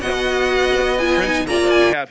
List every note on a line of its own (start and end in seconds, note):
0.00 1.45 B3
0.00 0.98 F#4
0.00 1.46 D#5
0.00 0.97 F#5
0.97 1.22 F4
0.97 1.46 G#5
1.22 1.46 D#4
1.46 1.93 A#3
1.46 1.93 F4
1.46 1.93 D5
1.46 1.70 A#5
1.70 1.93 G#5